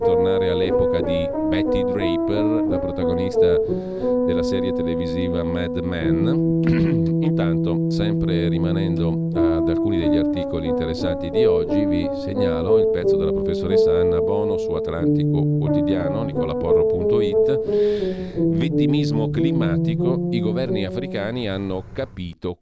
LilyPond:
\new Staff \with { instrumentName = "tuba" } { \time 4/4 \tempo 4 = 90 ais4 b8 cis'8 dis'8 b8 e'8 dis'8 | cis'8 b8 a8 fis8 b2~ | b4 e2.~ | e2 e'4 d'8 cis'8 |
b8 cis'8 a8 d'8 cis'8 b8 a8 g8~ | g8 a2 d4 d'8 | cis'8 b8 a8 gis8 a8 gis8 fis8 e8 | d4 e4 f4 fis4 | }